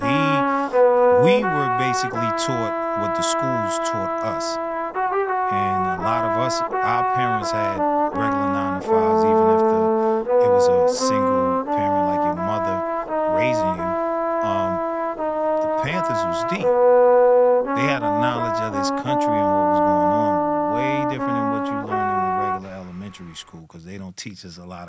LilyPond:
\new Staff \with { instrumentName = "trombone" } { \time 4/4 \tempo 4 = 85 cis'4 b4 fis'4 e'4~ | e'2. fis'16 g'16 fis'8~ | fis'8 e'4 fis'4 e'8 d'8 cis'8~ | cis'8 a2 b4 c'8~ |
c'8 d'4 e'4 dis'4 e'8~ | e'4. dis'4 e'4 b8~ | b4 cis'8 d'8 e'8 cis'8 d'4~ | d'2 cis'4 fis'4 | }